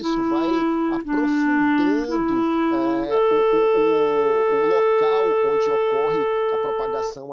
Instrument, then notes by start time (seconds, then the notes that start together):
clarinet
0.00 E4
1.04 D4
2.07 E4
3.06 A4